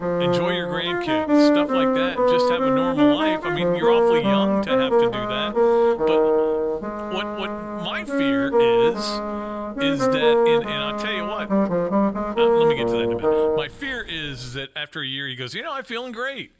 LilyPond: \new Staff \with { instrumentName = "bassoon" } { \time 4/4 \tempo 4 = 141 f2 f'8 dis'8 d'4 | c'4 b4 c'4 d'8 dis'8 | f'8 f8 ais4 g4 c'8 ais8 | gis4 ais4 dis2 |
gis2. cis'4 | ais4 gis2 cis'8 c'8 | ais4 gis2 g8 f8 | g8 gis8 ais4 ais,4 dis4 | }